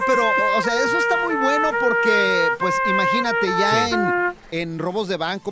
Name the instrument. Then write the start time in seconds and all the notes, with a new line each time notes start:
trumpet
0.00 C5
0.63 A#4
1.28 A4
1.71 A#4
2.60 C5
3.24 A#4
3.46 A4
3.91 F4